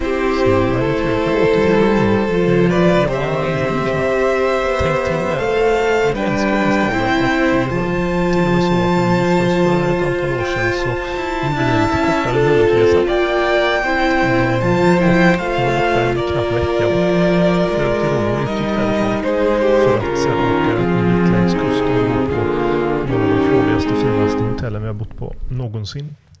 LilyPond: <<
  \new Staff \with { instrumentName = "violin" } { \time 4/4 \tempo 4 = 78 c''2.~ c''8 d''8 | e''2. f''4 | g''2 a''2~ | a''4. g''8 a''2~ |
a''4 g''2 a''8 g''8 | f''4 d''2. | dis''4 c''4 ais'4 gis'4~ | gis'2 g'4 gis'4 | }
  \new Staff \with { instrumentName = "violin" } { \time 4/4 g'4 a'2~ a'8 b'8 | c''1 | b'4 c''2.~ | c''2. e''4 |
a'4 d''4 c''2~ | c''4 ais'2.~ | ais'4 gis'8 g'8 f'2 | dis'4 f'4 dis'2 | }
  \new Staff \with { instrumentName = "viola" } { \time 4/4 e'2. f'4 | g'2. a'4 | d'4 e'4 f'2~ | f'2. e'4 |
f'2 e'4 f'8 e'8 | f'1 | dis'2 cis'4 c'4~ | c'4 ais4 cis'4 c'4 | }
  \new Staff \with { instrumentName = "cello" } { \time 4/4 c'4 a4 g4 f4 | c'2 b4 a4 | g4 c'4 f2~ | f4 f'4. e'8 d'8 cis'8 |
d'8 c'8 ais4 c'4 f4 | a4 ais4 f4 gis4 | g4 gis4 cis8 dis8 f4 | c4 d4 dis4 gis,4 | }
>>